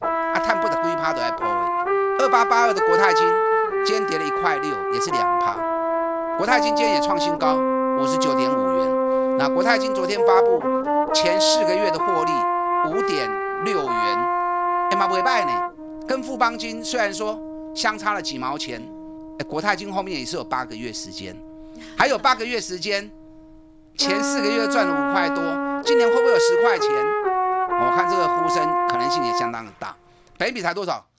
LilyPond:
\new Staff \with { instrumentName = "trombone" } { \time 4/4 \tempo 4 = 65 e'4. f'8 g'4 a'4 | g'4. f'8 e'4 d'4 | c'2. ais8 c'16 d'16 | dis'4 f'4 g'4 f'4~ |
f'4 dis'2.~ | dis'1~ | dis'2 cis'2 | ais'4 gis'8 fis'8 f'2 | }